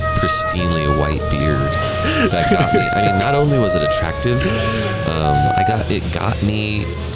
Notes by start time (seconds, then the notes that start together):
0.00 D#5
0.56 C#5
1.17 D#5
2.29 F5
3.46 D#5
4.05 C#5
5.20 F#5